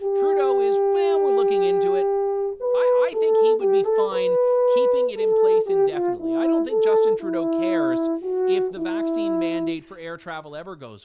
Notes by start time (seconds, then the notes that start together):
0.00 G4
2.60 B4
3.12 A4
3.59 G4
3.84 A4
4.11 B4
5.15 A4
5.65 G4
5.92 F4
6.19 E4
6.68 A4
7.19 E4
8.21 F#4
8.76 E4